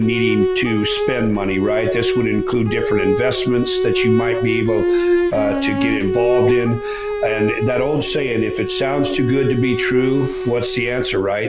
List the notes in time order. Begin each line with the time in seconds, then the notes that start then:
0.01 F#4
0.65 G#4
1.35 F#4
2.65 G#4
3.32 F#4
4.65 F4
5.33 C#4
6.01 F#4
6.65 G#4
8.02 F#4